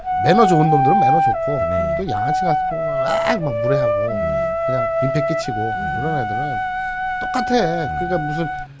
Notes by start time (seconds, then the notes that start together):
0.00 F#5
0.65 G5
1.33 E5
2.05 F#5
2.70 E5
3.39 D5
4.07 E5
5.42 F#5